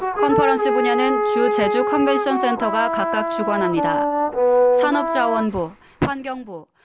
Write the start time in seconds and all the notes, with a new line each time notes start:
0.00 F#4
0.15 G#4
0.29 A4
0.58 G#4
2.28 F#4
2.59 E4
3.74 D4
4.33 B3
4.89 E4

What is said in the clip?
컨퍼런스 분야는 주 제주 컨벤션 센터가 각각 주관합니다. 산업자원부, 환경부,